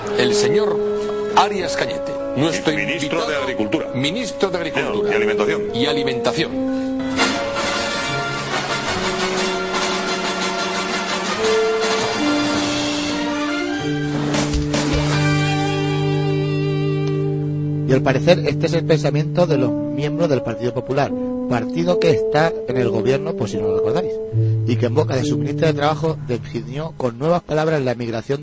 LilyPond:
\new Staff \with { instrumentName = "tuba" } { \time 4/4 \tempo 4 = 74 gis2 cis'2~ | cis'2 gis4 ais4 | c'4 cis'4 cis4 fis4~ | fis2 a4 d'4~ |
d'4 d2.~ | d1 | d'4 cis'4 b4 a4 | g4 a4 a,4 d4 | }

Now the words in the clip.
El señor Arias Cañete, nuestro ministro de Agricultura. Ministro de Agricultura. y Alimentación. Y Alimentación. Y al parecer este es el pensamiento de los miembros del Partido Popular, partido que está en el gobierno, por si no lo recordáis, y que en boca de su ministra de Trabajo definió con nuevas palabras la emigración